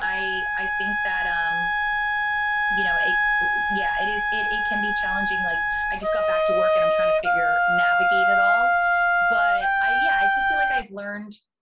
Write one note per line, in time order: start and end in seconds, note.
0.00 6.00 G#5
6.01 7.21 D#5
7.23 9.59 F5
9.59 10.79 G5